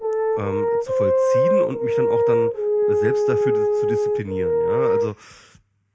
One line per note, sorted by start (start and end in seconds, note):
0.00 0.42 A4
0.43 0.85 A#4
0.86 1.71 C5
1.71 2.54 A#4
2.54 4.23 G#4
4.27 5.09 A#4